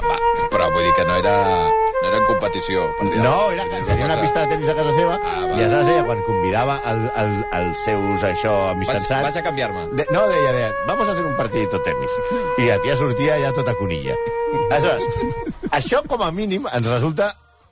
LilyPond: \new Staff \with { instrumentName = "flute" } { \time 4/4 \tempo 4 = 124 ais'4 c''4. ais'8 a'4 | c''4 ais'2. | gis'4. ais'4 gis'8 fis'8 f'8~ | f'8 ais'4 gis'2~ gis'8~ |
gis'1~ | gis'8. c''4 cis''2 b'16~ | b'1~ | b'4 ais'2. | }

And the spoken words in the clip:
Va, però vull dir que no era, no era en competició. Per dir No, era, dir, tenia una cosa- pista de tennis a casa seva Ah, va. i aleshores ella, quan convidava el, el, els seus això, Vaig, amistançats... vaig a canviar-me. De, no, deia, deia, vamos a hacer un partidito tenis. I la tia sortia ja tota conilla. Aleshores, això com a mínim ens resulta